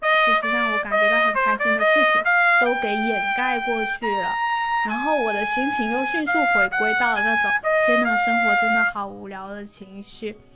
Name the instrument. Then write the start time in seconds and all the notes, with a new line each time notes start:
trumpet
0.02 D#5
0.42 D5
0.90 D#5
1.34 C5
1.59 D5
1.78 D#5
2.24 F5
2.65 G5
4.01 A#5
4.89 G#5
6.26 F5
6.71 F#5
7.15 G#5
7.63 D#5
8.04 F5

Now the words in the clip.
就是让我感觉到很开心的事情，都给掩盖过去了。然后我的心情又迅速回归到了那种天呐，生活真的好无聊的情绪。